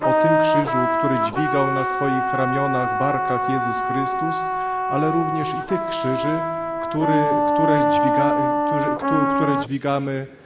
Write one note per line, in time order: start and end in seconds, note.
0.02 0.66 D#4
0.66 1.32 E4
1.35 5.68 F#4
5.68 7.00 E4
7.00 9.00 D4
9.01 9.66 C#4